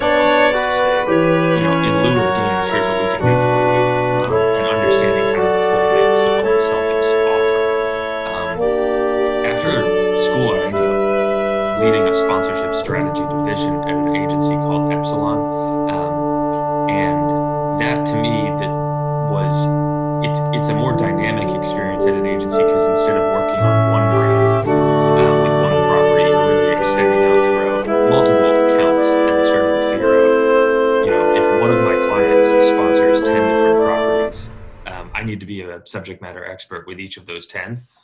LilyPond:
<<
  \new Staff \with { instrumentName = "clarinet" } { \time 4/4 \tempo 4 = 56 d''4 cis''2 b'4 | cis''4 d''4 cis''2 | d''2 e''2 | fis''1~ |
fis''1~ | fis''4 e''2 d''4~ | d''4 b'4 e''4 d''4 | c''4 b'2 c''8 d''8 | }
  \new Staff \with { instrumentName = "violin" } { \time 4/4 cis''8 b'4. ais'4 fis'4 | a'1 | g'4 a'4 b'4 a'4~ | a'1~ |
a'1~ | a'2~ a'8 g'8 fis'4 | a'4 g'4 e'2~ | e'4 f'4 e'2 | }
  \new Staff \with { instrumentName = "trombone" } { \time 4/4 d'8 fis'8 g'8 cis'8 fis'8 e'8 d'4 | e'4 fis'4 e'2 | d'2. cis'4 | d'1~ |
d'1~ | d'2 cis'4 a4 | d'2 b2 | c'4 d'8 c'8 b4 a4 | }
  \new Staff \with { instrumentName = "tuba" } { \time 4/4 b4 e4 fis4 b,4 | a8 g8 fis8 g8 a2 | ais4 fis4 g4 a4 | d1~ |
d2.~ d8 e8 | fis8 g8 a4 a,4 d4 | fis4 g4 gis2 | a2 gis4 a4 | }
>>